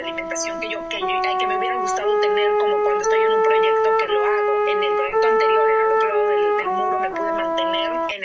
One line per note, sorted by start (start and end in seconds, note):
0.00 1.00 E4
1.00 2.02 F#4
2.02 3.02 G#4
3.02 4.04 A4
4.07 5.08 G#4
5.11 6.11 A4
6.11 6.61 G#4
6.63 7.12 F#4
7.12 8.12 E4